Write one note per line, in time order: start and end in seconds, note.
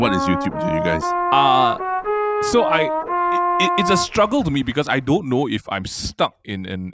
0.00 0.51 C#4
0.52 1.01 D#4
1.01 1.77 F4
1.78 2.03 F#4
2.04 2.55 G#4
2.55 3.06 D#4
3.06 4.08 F4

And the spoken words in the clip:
what is YouTube to you guys? uh so i it, it's a struggle to me because i don't know if i'm stuck in an